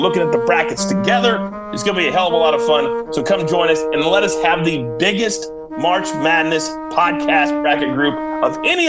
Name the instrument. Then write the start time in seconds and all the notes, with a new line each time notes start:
bassoon
0.00 A#3
0.77 G3
1.50 G#3
2.28 A#3
3.04 D#3
5.69 D#4
7.03 D4
7.97 D#4